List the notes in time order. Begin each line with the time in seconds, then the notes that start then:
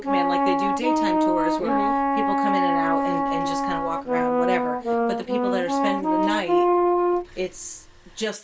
0.00 C#4
0.80 D#4
1.62 C#4
4.04 B3
4.81 A#3
5.25 B3
5.63 C#4
6.01 D#4
6.43 F4